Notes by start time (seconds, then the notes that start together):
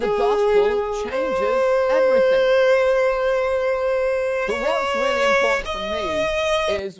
0.00 G#4
1.10 C5
4.49 C#5
5.64 D#5